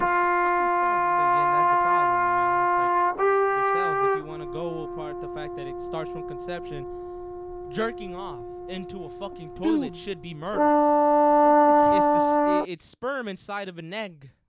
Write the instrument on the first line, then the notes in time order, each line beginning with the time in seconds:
trombone
0.00 F4
3.18 G4
4.21 F4
10.54 D4